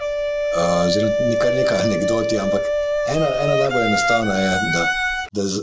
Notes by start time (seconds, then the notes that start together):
0.00 D5
3.13 D#5
3.70 F5
4.22 F#5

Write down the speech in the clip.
oziroma uh, nekaj, nekaj anegdoti, ampak ena, ena najbolj enostavna je, da, da